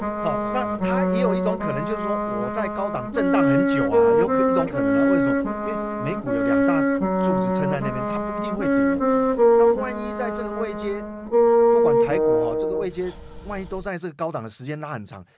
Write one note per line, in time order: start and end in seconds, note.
0.00 0.78 G#3
0.79 1.57 F#3
1.58 3.12 G#3
3.12 3.90 C#4
3.90 4.26 A#3
4.26 4.65 C4
4.71 5.44 C#4
5.44 6.22 G#3
6.24 7.00 C#4
7.00 7.77 F#3
7.80 8.57 G#3
8.57 8.96 C#4
8.99 9.36 C4
9.36 9.74 A#3
9.74 11.30 G#3
11.30 12.07 A#3
12.07 12.85 D#3